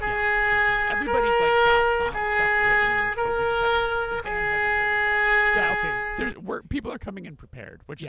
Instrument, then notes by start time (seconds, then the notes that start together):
oboe
0.00 G#4
1.06 A#4
2.13 G#4
3.16 A#4
4.24 G#4